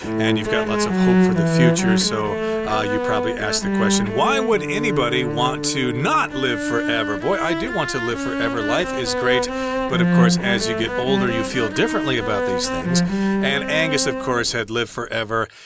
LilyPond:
\new Staff \with { instrumentName = "cello" } { \time 4/4 \tempo 4 = 133 a,4 a8 gis8 fis4 e4 | fis8 gis8 a4 b4. a8 | g4 a4 d2~ | d2 d'2 |
e'4 f'4 cis'4 d'8 c'8 | b4 c'4 f4 g8 a8 | b8 g8 c'8 d'8 dis'4 b4 | c'8 f8 g4 c'2 | }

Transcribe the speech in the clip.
and you've got lots of hope for the future. So uh, you probably ask the question why would anybody want to not live forever? Boy, I do want to live forever. Life is great. But of course, as you get older, you feel differently about these things. And Angus, of course, had lived forever,